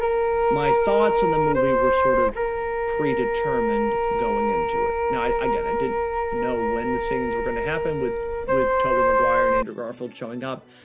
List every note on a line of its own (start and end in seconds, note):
0.00 1.54 A#4
1.54 2.31 C5
2.35 8.47 A#4
8.47 9.63 C5